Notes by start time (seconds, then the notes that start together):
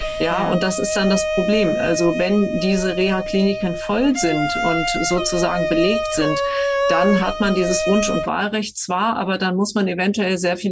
0.00 D#5
4.14 F5
5.17 D#5
6.21 C#5
7.23 D#5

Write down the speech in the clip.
Ja, ja, und das ist dann das Problem. Also wenn diese Reha-Kliniken voll sind und sozusagen belegt sind, dann hat man dieses Wunsch- und Wahlrecht zwar, aber dann muss man eventuell sehr viel